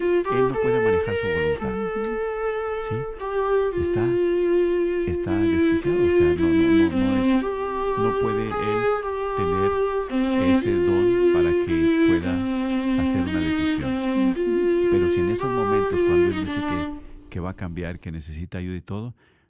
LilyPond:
\new Staff \with { instrumentName = "viola" } { \time 4/4 \tempo 4 = 113 f'8 g'8 a'4 ais'4 a'4~ | a'2 g'4 f'4~ | f'2 e'4 f'4 | e'4 c'4 g'2 |
gis'4 g'2 c'4 | f'2 e'4 c'4~ | c'4 dis'4 c'4 f'4~ | f'4 g'4 f'8. dis'16 d'4 | }